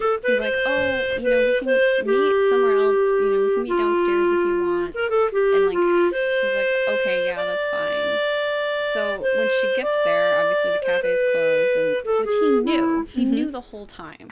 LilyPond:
\new Staff \with { instrumentName = "clarinet" } { \time 4/4 \tempo 4 = 147 a'8 b'8 c''2 b'4 | c''4 g'2.~ | g'4 f'2. | ais'8 a'8 g'4 f'4 c''4~ |
c''2 d''2~ | d''2~ d''8 c''4. | d''2~ d''8 c''8 b'4~ | b'4. a'8 gis'4 e'4 | }